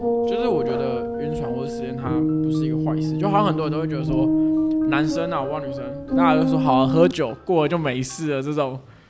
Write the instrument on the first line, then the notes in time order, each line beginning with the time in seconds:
tuba
0.00 A#3
2.06 D#3
4.07 D#4
5.07 C#4
6.10 C4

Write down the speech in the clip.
就是，我觉得晕船或者失恋，它不是一个坏事。就好像很多人都会觉得说，男生啊，我帮女生，大家都说好啊，喝酒过了就没事了，这种